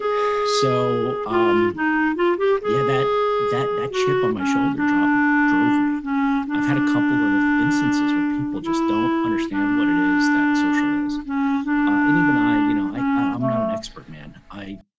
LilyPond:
\new Staff \with { instrumentName = "clarinet" } { \time 4/4 \tempo 4 = 139 gis'2. f'4 | dis'4 f'8 g'8 gis'2~ | gis'4 fis'4 cis'4 d'4~ | d'2 cis'4 d'4~ |
d'1 | e'2 d'2~ | d'2 cis'4 d'4~ | d'2 cis'4 a4 | }